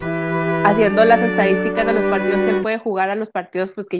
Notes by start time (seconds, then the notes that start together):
0.00 E3 E4 G4 B4
0.85 F#3 D4 A4 D5
1.75 G3 G4 B4
2.19 F#4